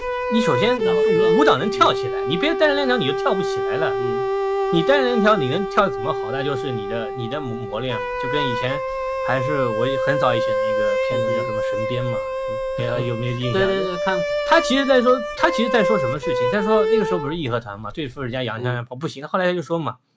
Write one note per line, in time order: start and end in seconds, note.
0.00 0.79 B4
0.79 1.58 A4
1.58 7.88 G4
7.88 8.67 B4
8.67 13.40 C5
13.41 15.37 D5
15.37 16.16 C5
16.22 16.56 B4
16.56 17.35 A4